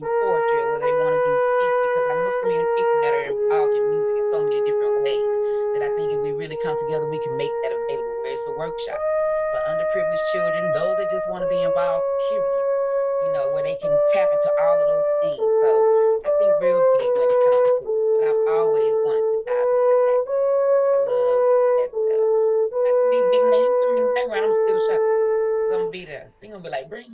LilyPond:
\new Staff \with { instrumentName = "horn" } { \time 4/4 \tempo 4 = 74 ais'4 b'2 ais'4 | gis'1 | ais'2. dis''4~ | dis''2 cis''2~ |
cis''4 d''2 a'4 | d''8 c''8 b'4 a'2 | b'4 cis''4 b'4 a'4 | b'2 a'2 | }